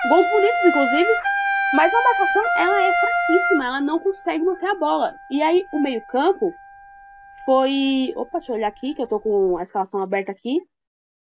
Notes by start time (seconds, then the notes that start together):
0.00 F5
1.23 G5
2.43 F5
3.62 G5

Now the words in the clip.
Gols bonitos, inclusive. Mas na marcação ela é fraquíssima, ela não consegue manter a bola. E aí o meio-campo foi. Opa, deixa eu olhar aqui, que eu tô com a escalação aberta aqui.